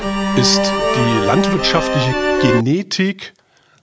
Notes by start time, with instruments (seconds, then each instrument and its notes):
0.00 cello G3, viola G4, violin D5 A#5
0.79 cello A3
1.06 cello A#3
1.32 cello G3
1.57 cello C4, violin D#5 A5
2.09 cello D4, viola F#4, violin D5
2.37 violin C5